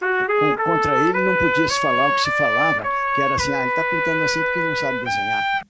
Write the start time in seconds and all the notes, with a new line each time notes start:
0.01 F#4
0.28 G#4
0.58 A4
1.13 B4
1.69 C#5
2.24 D5
2.83 C#5
3.38 B4
5.05 G5